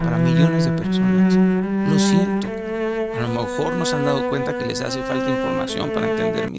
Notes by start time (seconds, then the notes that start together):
0.00 E3
0.83 F#3
1.62 G3
2.45 A3
3.25 B3
4.86 C4
5.68 A3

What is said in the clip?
para millones de personas. Lo siento. A lo mejor no se han dado cuenta que les hace falta información para entender mi